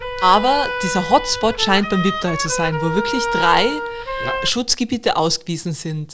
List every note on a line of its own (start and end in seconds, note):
0.00 1.57 B4
1.57 1.80 A4
1.82 2.26 D#5
2.26 2.48 C#5
2.49 2.71 B4
2.71 4.06 A#4
4.06 4.50 C5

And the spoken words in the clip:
aber dieser Hotspot scheint beim Wipptal zu sein, wo wirklich drei ja. Schutzgebiete ausgewiesen sind.